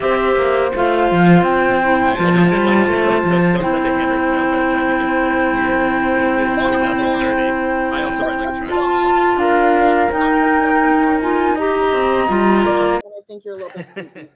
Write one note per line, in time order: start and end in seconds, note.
0.00 0.35 C4
0.00 0.71 G4
0.00 9.39 C5
0.00 0.70 E5
0.35 0.71 A#3
0.75 1.11 A3
0.75 1.82 F4
0.75 1.43 F5
1.11 1.42 F3
1.42 2.14 C4
1.42 2.14 G5
1.82 2.16 E4
2.14 2.53 F3
2.14 3.59 F4
2.14 3.59 A5
2.53 2.87 G3
2.87 3.23 A3
3.24 3.60 F3
3.59 8.68 C4
3.59 8.65 E4
3.59 8.66 G5
8.68 10.11 F4
8.68 9.36 F4
8.68 9.38 A5
9.36 10.08 D4
9.36 11.55 A#4
9.36 10.10 F5
10.11 11.19 D#4
10.11 11.92 D#4
10.11 11.20 G5
11.21 11.57 F4
11.21 11.57 G#5
11.55 12.28 G4
11.55 12.63 D#5
11.55 13.01 A#5
11.92 12.28 C4
12.28 12.65 G3
12.28 13.00 F4
12.65 13.01 A#3
12.65 13.01 D5